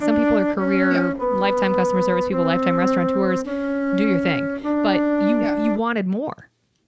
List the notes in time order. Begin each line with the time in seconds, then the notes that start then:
0.00 D4
0.57 C#4
1.19 B3
2.31 C4
3.44 C#4
4.63 D4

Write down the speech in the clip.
Some people are career, Yeah. lifetime customer service people, lifetime restaurateurs, do your thing. But you Yeah. you wanted more.